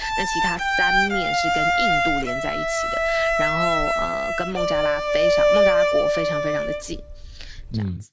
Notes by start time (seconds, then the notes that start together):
0.00 A5
0.58 G5
1.10 F5
2.25 E5
4.55 D5